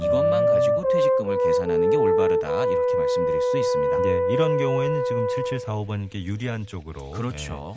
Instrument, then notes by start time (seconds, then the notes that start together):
horn
0.00 D5
0.82 C5
1.24 B4
1.64 A4
2.46 B4